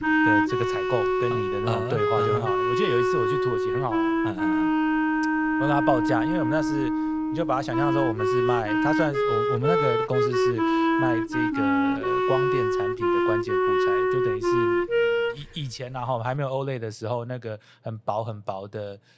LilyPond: \new Staff \with { instrumentName = "clarinet" } { \time 4/4 \tempo 4 = 125 dis'4 fis'2. | gis'4 fis'2. | e'4 dis'2.~ | dis'1 |
e'4 fis'4 dis'4 gis'4 | a'4 gis'8 fis'8 e'4. dis'8 | cis'4 fis'2 f'4 | fis'2 f'4 ais'4 | }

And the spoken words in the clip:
的这个采购跟你的那种对话就很好。我记得有一次我去土耳其很好玩。嗯嗯嗯。我跟他报价，因为我们那是，你就把它想象说，我们是卖，他算是我我们那个公司是卖这个光电产品的关键部材，就等于是你 以以前然后还没有 OLED 的时候，那个很薄很薄的